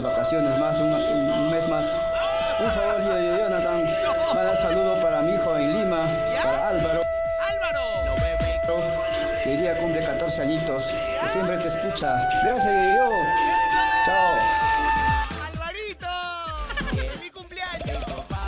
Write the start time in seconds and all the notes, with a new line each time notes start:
0.00 E5
12.00 F#5
12.57 G5
13.09 A5